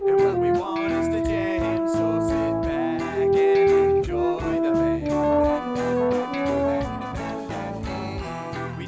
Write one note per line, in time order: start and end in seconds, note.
0.00 0.31 G4
0.32 0.63 F4
0.63 3.12 E4
3.12 4.06 G4
4.07 4.38 F4
4.41 5.00 E4
5.00 5.62 D4
5.64 6.26 B3
6.27 6.90 C#4